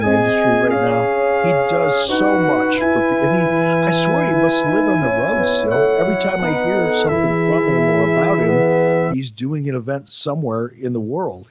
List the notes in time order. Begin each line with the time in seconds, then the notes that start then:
0.00 C4 G#4 D#5 G#5
0.70 C#4 C#5 F5
2.07 D#4 F#4 B4 F#5
2.76 E4 G#5
3.47 E3
4.32 E4
4.64 D#4
5.01 C#4 C#5
5.37 B3
5.70 A3 F#5
6.04 F#3
6.39 B3 D#4 B4
6.75 A4
7.08 E3 E4 E5
7.24 G#4
8.45 B3